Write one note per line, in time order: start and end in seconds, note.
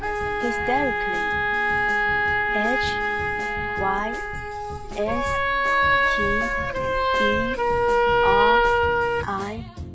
0.00 5.06 G#4
5.06 6.73 C#5
6.73 7.57 C5
7.57 9.24 A#4